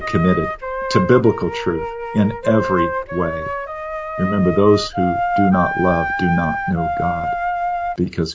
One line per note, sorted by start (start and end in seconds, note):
0.00 0.57 D#5
0.61 1.22 C5
1.22 2.42 A#4
2.42 3.04 C5
3.07 3.66 C#5
3.66 4.89 D#5
4.93 5.50 F5
5.50 6.73 G5
6.75 7.96 F5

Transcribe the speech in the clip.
committed to biblical truth in every way. Remember, those who do not love do not know God because